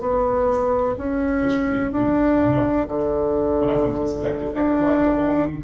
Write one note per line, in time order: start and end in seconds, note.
0.00 0.95 B3
0.97 1.91 C#4
1.91 2.87 D4
2.87 4.54 D3
4.54 5.49 D4